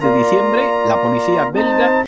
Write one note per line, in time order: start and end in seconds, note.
0.00 1.53 A#3
0.00 1.53 F4
0.00 1.54 D5
0.00 1.53 A#5
1.53 2.04 C4
1.53 2.05 D#4
1.53 2.05 C5
1.53 2.06 A5